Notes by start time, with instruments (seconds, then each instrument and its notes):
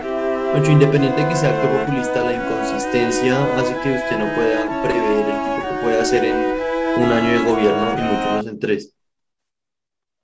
0.00 cello C4, horn E4, violin G4, flute E5
0.94 cello B3, violin C5, flute F#5
1.44 cello A3
1.87 cello B3, horn D#4, violin B4
2.36 cello C#4, horn E4
2.81 cello D#4, horn F#4
3.28 cello B3, horn D#4
3.74 cello E4, horn E4, flute G#5
4.23 cello D#4
4.66 cello C#4, violin C#5, flute A5
5.15 flute G#5
5.61 cello D#4, horn F#4, flute F#5
6.09 violin B4
6.57 horn E4, cello E4, flute G#5
7.01 cello C#4, violin E5
7.49 cello A#3, violin C#5, flute F#5
7.96 cello C4, horn D#4, violin D#5